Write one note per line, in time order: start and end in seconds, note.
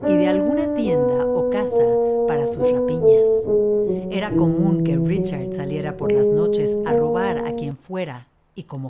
0.01 0.85 D4
0.85 1.70 B3
1.70 2.56 A#3
2.59 3.00 B3
3.00 3.43 A3
3.46 3.86 G#3
3.86 4.29 F#3
4.31 5.14 E3
5.14 5.99 F#3
6.02 6.87 G#3
6.87 7.71 A#3